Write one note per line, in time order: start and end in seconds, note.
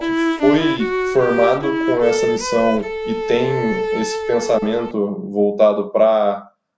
0.00 0.39 E4
0.39 0.58 D4
0.58 0.78 E4
0.78 1.18 F#4
1.20 1.60 G4
1.61 2.01 E4
2.01 2.39 A4
2.39 2.79 B4
2.82 4.91 A4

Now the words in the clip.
que foi formado com essa missão e tem esse pensamento voltado para